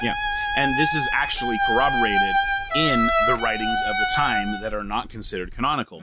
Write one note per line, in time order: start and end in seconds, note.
0.00 1.35 G#5
1.36 2.70 G5
2.70 3.37 E5
3.38 4.73 F#5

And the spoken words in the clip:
Yeah. And this is actually corroborated in the writings of the time that are not considered canonical.